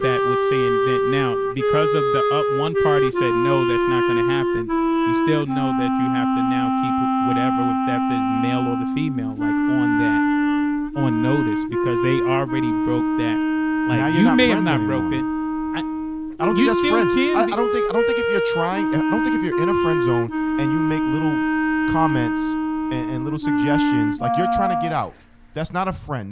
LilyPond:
\new Staff \with { instrumentName = "clarinet" } { \time 4/4 \tempo 4 = 77 g'2 gis'4. g'8 | f'2 e'4 c'4~ | c'1 | d'2 dis'4 f'4 |
dis'1~ | dis'4 f'4. gis'8 ais'4 | dis'4 f'4 dis'2~ | dis'2 d'4 ais4 | }